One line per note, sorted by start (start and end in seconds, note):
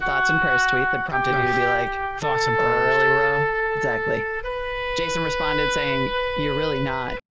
0.00 1.10 F#4
1.11 2.22 G4
2.22 4.43 A4
4.43 7.20 B4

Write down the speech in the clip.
thoughts and prayers tweet that prompted you to be like, Thoughts and prayers. really, bro? Exactly. Jason responded saying, You're really not